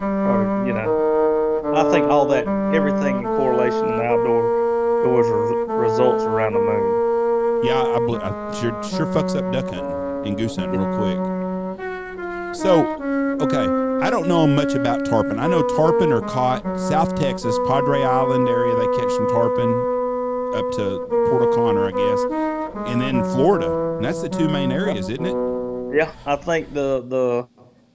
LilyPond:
\new Staff \with { instrumentName = "bassoon" } { \time 4/4 \tempo 4 = 74 g4 dis4 d4 g4 | a4 ais2 a4 | ais2 gis4 fis4 | cis4 fis4. fis'8 f'8 dis'8 |
cis'8 c'4 cis'4. b8 ais8 | gis8 fis4 b2~ b8~ | b2 ais4 b8 dis'8 | gis8 fis8 e4 fis4 b,4 | }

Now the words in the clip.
Probably, you know, I think all that, everything in correlation in the outdoor doors results around the moon. Yeah, I, I sure sure fucks up duck hunting and goose hunting real quick. So, okay, I don't know much about tarpon. I know tarpon are caught South Texas, Padre Island area. They catch some tarpon up to Port O'Connor, I guess, and then Florida. And that's the two main areas, isn't it? Yeah, I think the the